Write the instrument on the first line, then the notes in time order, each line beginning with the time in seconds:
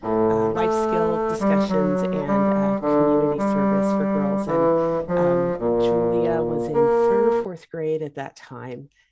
bassoon
0.03 A2
0.54 A3
1.39 G3
1.68 F#3
2.26 G3
2.80 D3
3.37 G3
4.46 E3
5.07 F3
5.58 A#2
6.73 A#3